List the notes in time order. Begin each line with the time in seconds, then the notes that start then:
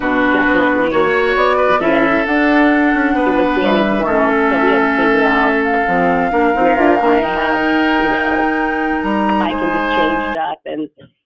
0.00 B2 D4 F#4 B4
0.46 B3
0.89 A#3 F#4 C#5
1.35 B3 D5
1.56 B4
1.79 C#4 E4 A4 E5
2.25 D4 F#5
2.94 C#4
3.14 B3 B4
3.61 G3 E5
4.04 A3 C#4 A4
5.63 F5
5.87 F3 C4
6.30 A#3 D4 A#4
6.54 C4 D#4
6.75 D4 F4
7.00 A#3 D4
7.20 D#4 G5
9.02 G3 A#5
9.48 G#3 C5 G#5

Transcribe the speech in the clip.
definitely Danny's. It was Danny's world, so we had to figure out where I have, you know, I can just change stuff, and